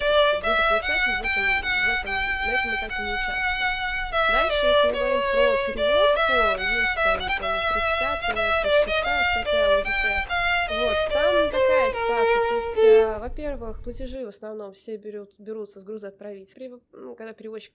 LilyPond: \new Staff \with { instrumentName = "violin" } { \time 4/4 \tempo 4 = 146 d''4 e''4 fis''4 g''4 | fis''4 g''2 fis''4~ | fis''2 e''4 d''4 | cis''2 d''4 e''4 |
fis''4 e''8 fis''16 g''16 e''2 | f''16 e''8. d''8 dis''8 f''4 d''4 | g''4 f''4 dis''4 d''4 | c''4 ais'2 a'4 | }